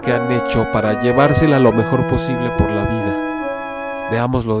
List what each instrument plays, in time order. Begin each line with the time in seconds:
0.00 tuba A#3, trombone C#4, horn C#5, trumpet F#5
0.82 tuba B3, trombone F#4, horn B4, trumpet D#5
1.69 tuba E3, trombone E4, trumpet G#5
2.55 tuba E4
2.99 tuba D#4
3.38 tuba C#4, horn C#5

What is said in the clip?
que han hecho para llevársela lo mejor posible por la vida. Veámoslo